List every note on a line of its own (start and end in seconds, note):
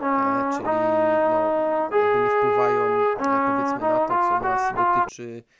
0.00 0.63 C#4
0.65 1.91 D#4
1.91 3.17 G#4
3.18 3.80 C#4
3.80 4.09 D#4
4.09 4.41 F4
4.43 4.74 F#4
4.76 5.08 F4